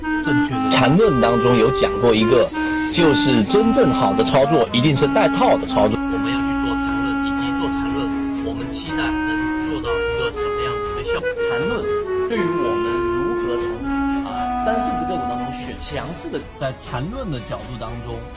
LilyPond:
\new Staff \with { instrumentName = "clarinet" } { \time 4/4 \tempo 4 = 122 dis'8 d'8 c'4 g'2~ | g'8 f'8 dis'4 d'4 c'4~ | c'4 ais8 gis8 cis'4. c'8 | cis'1~ |
cis'2 dis'2 | ais'4 gis'4. ais'16 b'16 ais'4 | gis'8 fis'8 f'2. | cis'4 b2. | }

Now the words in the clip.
正确的缠论当中有讲过一个，就是真正好的操作一定是带套的操作。我们要去做缠论，以及做缠论，我们期待能做到一个什么样的一个效果？缠论对于我们如何从啊三四只个股当中选强势的，在缠论的角度当中，